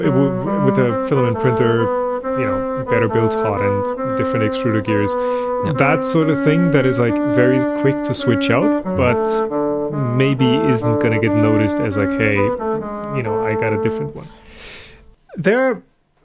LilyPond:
\new Staff \with { instrumentName = "bassoon" } { \time 4/4 \tempo 4 = 136 fis4 g4 c'8 b8 a4 | b4 c'4. b8 a4 | b4 c'2 b4~ | b4 c'4 cis'2 |
d'2~ d'8 cis'4 d'8 | fis8 a4 d4 gis4 a8~ | a8 d4 d'4. cis'4 | b8 a8 gis4 a2 | }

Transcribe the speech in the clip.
it w- with a filament printer, you know, better built hotend different extruder gears, Yeah. that sort of thing that is like very quick to switch out, but maybe isn't going to get noticed as like, hey, you know, I got a different one. There,